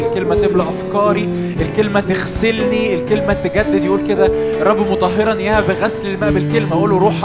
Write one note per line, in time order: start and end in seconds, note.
0.00 0.24 A#3
0.24 0.50 G#3
0.52 1.04 F#3
1.04 1.54 F3
1.54 2.05 C#3
2.05 2.56 F#3
2.58 3.10 B3
3.12 3.64 C#4
3.64 4.14 D4
4.14 6.20 A3
6.20 6.71 D3
6.71 7.22 E3